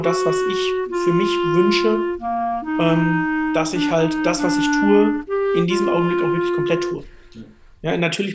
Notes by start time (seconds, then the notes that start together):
0.00 F#4
0.89 F4
2.18 A#3
2.62 D#4
3.70 D4
3.93 D#4
4.35 D4
5.27 G4
5.66 F4